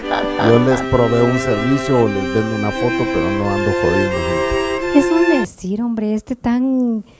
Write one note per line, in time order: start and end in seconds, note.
0.00 0.68 B3
0.00 0.70 D4
0.00 2.73 G4
0.00 0.70 D5
0.68 3.40 C4
0.68 2.75 C4
0.68 2.05 E5
2.05 3.42 G5
2.73 3.42 E4
2.73 5.45 C5
3.42 4.11 F4
3.42 4.11 A5
4.11 4.81 E4
4.11 4.79 G4
4.11 4.79 A#5
4.80 5.45 F4
4.80 5.45 A5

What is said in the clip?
Yo les proveo un servicio o les vendo una foto, pero no ando jodiendo gente. Es un decir, hombre, este tan...